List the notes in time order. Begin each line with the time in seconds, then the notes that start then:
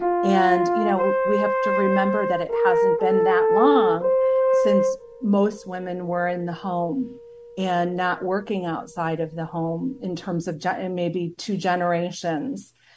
0.00 F4
0.97 C5
2.49 A#4
2.99 A4
4.00 C5
4.99 A#4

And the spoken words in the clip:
And, you know, we have to remember that it hasn't been that long since most women were in the home and not working outside of the home in terms of maybe two generations.